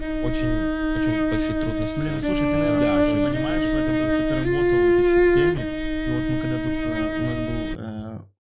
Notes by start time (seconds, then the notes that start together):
0.00 D#4
2.22 D4
3.33 D#4
4.44 F4
5.57 D#4